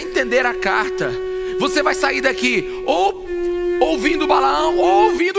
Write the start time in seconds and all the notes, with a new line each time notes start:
0.00 F#4
3.25 F4
3.89 F#4
4.57 F4